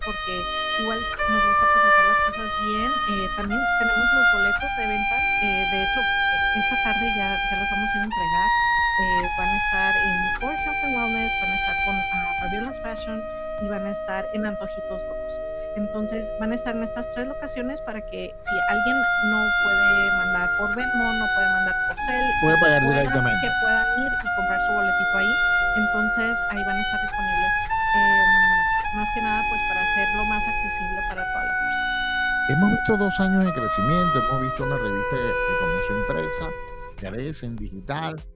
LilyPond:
\new Staff \with { instrumentName = "oboe" } { \time 4/4 \tempo 4 = 52 dis''4 d''4 dis''4 f''4 | g''2. ais''4 | gis''4 g''2 dis''4~ | dis''1 |
f''2 fis''4 gis''4 | fis''4 f''2 fis''8 gis''8 | a''4 gis''2 fis''4~ | fis''4 dis''4 b'2 | }